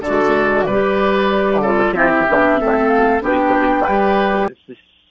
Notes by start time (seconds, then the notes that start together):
0.00 D3 A4 D5
0.06 F#4
0.66 G3 G4 B4
1.61 F4 A4
1.92 C4 E4 G4 E5
2.27 B3 D4
2.59 A3 C4 A4
2.87 F5
3.21 B3 D4 G4 G5
3.83 G3 G4 B4